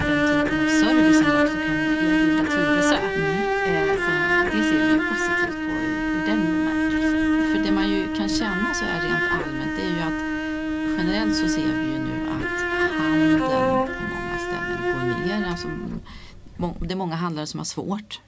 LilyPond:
\new Staff \with { instrumentName = "cello" } { \time 4/4 \tempo 4 = 121 d'4 dis'4. d'8 dis'4~ | dis'4 d'4 g'2 | f'4 dis'4 f'4 dis'4~ | dis'1~ |
dis'4 f'2 dis'4~ | dis'1~ | dis'4 f'4 dis'4 c'4 | f'1 | }